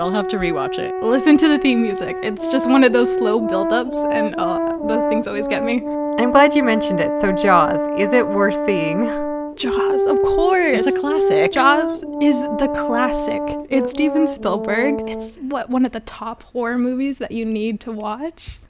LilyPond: \new Staff \with { instrumentName = "horn" } { \time 4/4 \tempo 4 = 125 fis'1~ | fis'4 e'4 fis'4 e'4 | d'4 e'4 d'4 cis'4 | d'1~ |
d'1 | g'2 fis'4 g'4 | e'4 d'2.~ | d'8 b8 cis'4 a2 | }